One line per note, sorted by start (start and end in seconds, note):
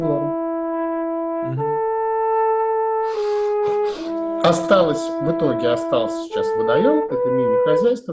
0.00 1.56 E4
1.56 3.14 A4
3.14 3.93 G#4
3.96 6.30 E4
6.30 7.09 A4
7.09 7.88 B4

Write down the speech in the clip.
в норму. Угу. Осталось, в итоге остался сейчас водоем, это мини-хозяйство,